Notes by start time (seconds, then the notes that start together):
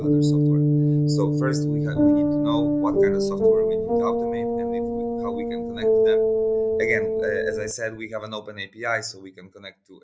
0.00 D3
1.95 D4
2.94 G3
3.39 A3
3.87 A#3
5.80 A3